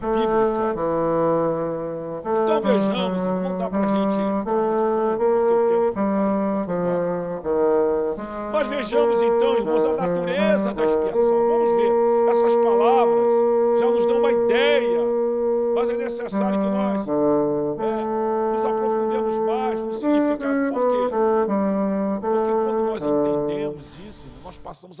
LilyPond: \new Staff \with { instrumentName = "bassoon" } { \time 4/4 \tempo 4 = 81 a4 e2 a8 g8 | fis4 g4 a4 ais4 | g4 f4 dis4 gis4 | ais4 dis8 f8 g8 dis8 ais4~ |
ais1~ | ais2 g4 d4 | a2. d'8 cis'8 | b8 a8 g4 a4 d4 | }